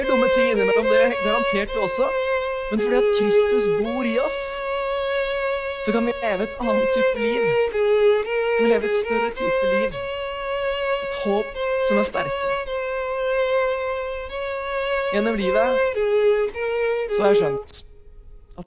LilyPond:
\new Staff \with { instrumentName = "violin" } { \time 4/4 \tempo 4 = 109 c''4 ais'8 c''8 cis''4 c''4~ | c''4 gis'2 cis''4~ | cis''1 | c''4 ais'4 gis'4 ais'4 |
gis'8 ais'8 c''4 cis''2~ | cis''4 c''4 cis''4 c''4~ | c''2 cis''2 | c''4 gis'4 ais'4 gis'4 | }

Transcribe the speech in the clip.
gjør dumme ting innimellom, det er garantert du også. Men fordi at Kristus bor i oss, så kan vi leve et annet type liv. Så kan vi leve et større type liv. Et håp som er sterkere. Gjennom livet så har jeg skjønt at